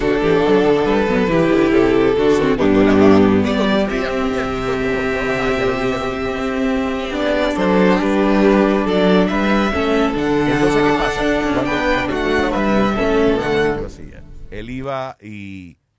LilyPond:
<<
  \new Staff \with { instrumentName = "violin" } { \time 4/4 \tempo 4 = 139 a'2 b'2 | a'2 g'2 | d''4 e''2.~ | e''1~ |
e''8 d''4 c''4 b'4.~ | b'8 d''4 e''2 fis''8~ | fis''2. g''4 | fis''4 e''2 fis''4 | }
  \new Staff \with { instrumentName = "violin" } { \time 4/4 fis'8 g'8 a'2 g'4~ | g'4 fis'4 d'2 | g'1~ | g'1~ |
g'4. a'4 g'4.~ | g'8 a'4 b'4 a'4.~ | a'2. b'4 | fis'4 b'4 a'2 | }
  \new Staff \with { instrumentName = "viola" } { \time 4/4 d'2~ d'8 b8 e'4~ | e'4 d'8 c'8 b2~ | b4 c'2.~ | c'1~ |
c'8 d'2.~ d'8~ | d'2~ d'8 cis'4 d'8~ | d'1~ | d'2 cis'4 a4 | }
  \new Staff \with { instrumentName = "cello" } { \time 4/4 d8 e8 fis8 d8 g8 fis8 e8 d8 | c4 d4 g,2 | g4 c'4 c2~ | c2~ c8 c'4.~ |
c'8 b4 fis4 g4.~ | g8 fis4 g4 a4 d8~ | d4. d'4 cis'8 b4 | a4 g4 a4 d4 | }
>>